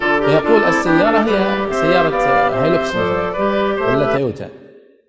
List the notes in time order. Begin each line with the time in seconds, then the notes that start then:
0.00 D3 F4 A4 D5
0.18 G4 A#4
0.42 D4 F4 A4
0.61 C4 E4
0.83 B3 D4 G4
1.04 A3 A4
1.25 G3 G4 B4
1.67 C4 C5 E5
2.10 B3 D5 F5
2.49 C4 C5 E5
2.92 F3 A4 D5
3.32 G3 G4 B4
3.76 A3 C5 E5
3.97 B4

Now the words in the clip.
فيقول السيارة هي سيارة هايلوكس مثلا ولا تويوتا.